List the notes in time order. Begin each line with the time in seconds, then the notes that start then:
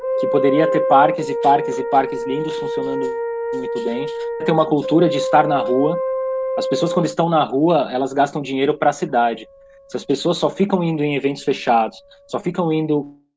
0.00 C5
1.17 A#4
4.81 C5
7.19 C#5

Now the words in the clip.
que poderia ter parques e parques e parques lindos funcionando muito bem. Tem uma cultura de estar na rua. As pessoas quando estão na rua, elas gastam dinheiro para a cidade. Se as pessoas só ficam indo em eventos fechados, só ficam indo